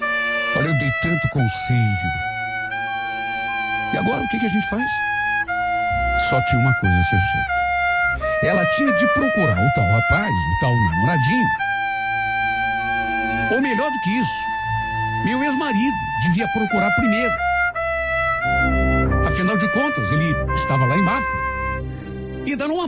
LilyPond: \new Staff \with { instrumentName = "trumpet" } { \time 4/4 \tempo 4 = 88 d''4 e''4 fis''2 | g''2. gis''4 | f''2 g''4 f''4 | dis''4 d''8 dis''8 f''4 ais''4 |
a''4 g''2. | a''1 | g''8 f''8 e''8 f''8 e''4 f''8 e''8 | d''2 c''2 | }